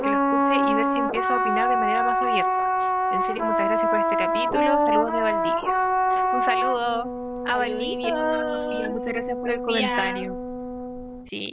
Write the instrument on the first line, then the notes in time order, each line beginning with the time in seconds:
trombone
0.00 C#4
1.14 F#4
3.38 E4
4.53 D4
5.06 E4
5.65 F#4
6.77 B3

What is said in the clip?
que lo escuche y ver si empieza a opinar de manera más abierta. En serio, muchas gracias por este capítulo. Saludos de Valdivia. Un saludo a Valdivia, a Sofía, muchas gracias por el comentario. Sí,